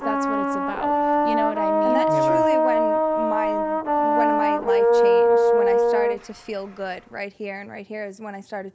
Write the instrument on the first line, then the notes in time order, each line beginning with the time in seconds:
trombone
0.00 C#4
0.80 D4
1.54 D#4
3.85 D4
4.63 A#3